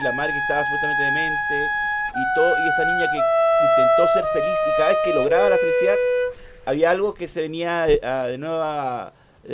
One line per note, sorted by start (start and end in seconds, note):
0.00 2.11 G#5
2.12 3.16 F#5
3.16 4.21 E5
4.21 5.26 D#5
5.27 6.32 B4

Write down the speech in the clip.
la madre que estaba supuestamente demente, y, todo, y esta niña que intentó ser feliz, y cada vez que lograba la felicidad, había algo que se venía a- de nuevo a,